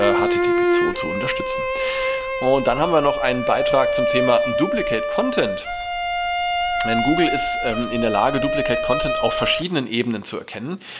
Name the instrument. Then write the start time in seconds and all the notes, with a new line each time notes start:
violin
0.00 F4
0.94 C5
2.82 D5
5.63 F5
7.73 D#5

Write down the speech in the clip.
HTTP2 zu unterstützen. Und dann haben wir noch einen Beitrag zum Thema Duplicate Content. Denn Google ist ähm, in der Lage, Duplicate Content auf verschiedenen Ebenen zu erkennen.